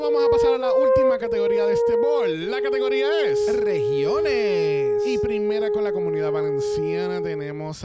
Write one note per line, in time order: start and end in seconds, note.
0.00 0.59 A#4
0.59 1.19 C5
1.20 2.39 A#4
2.41 7.74 G#4